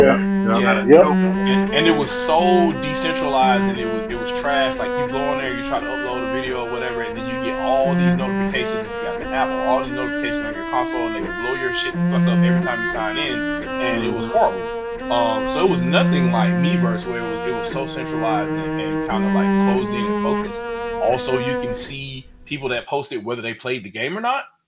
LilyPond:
\new Staff \with { instrumentName = "cello" } { \time 4/4 \tempo 4 = 88 g4. fis8 g8 a8 b8 g8 | c'4 g8 a8 b8 c'8 b8 c'8 | cis'8 d'8 c'8 ais4 c'4 f8 | g8 a8 ais8 c'4 d'4 e'8~ |
e'8 f'4 f4 f'8 e'8 d'8 | c'8 ais4. c'4 f4~ | f4 ais4 dis2 | g4 gis4 ais4 b4 | }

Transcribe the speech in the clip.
Yep. Yeah. Out Yep. And, and it was so decentralized and it was it was trash. Like you go on there, you try to upload a video or whatever, and then you get all these notifications if you got the app or all these notifications on your console, and they blow your shit the fuck up every time you sign in, and it was Mhm. horrible. Um, so it was nothing like Miiverse where it was it was so centralized and, and kind of like closed in and focused. Also, you can see people that posted whether they played the game or not,